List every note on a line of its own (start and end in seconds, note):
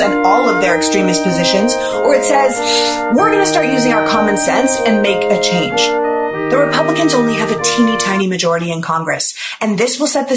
0.00 0.66 D4
0.00 0.64 F4
0.00 1.26 A#4
0.00 0.64 F5
0.64 2.53 D#4
0.64 0.95 D#4
0.64 1.90 G5
0.95 1.27 D4
1.28 1.59 C4
1.28 2.53 C5
1.59 1.90 A#3
1.91 2.53 G#3
1.91 3.17 F5
2.53 3.16 A#3
2.53 3.16 D4
2.53 4.42 A#4
3.16 3.81 D#3
3.16 5.69 D#4
3.16 5.06 G5
3.81 4.12 D#4
4.14 4.44 D4
4.44 4.75 C4
4.44 5.70 C5
4.77 5.09 A#3
5.06 5.72 G#3
5.06 6.01 F5
5.70 6.31 A#3
5.70 6.32 D4
5.70 8.22 A#4
6.03 7.57 D#5
6.31 7.57 D#3
6.31 7.59 G4
7.57 8.21 A#3
7.57 8.22 F4
7.57 8.21 D5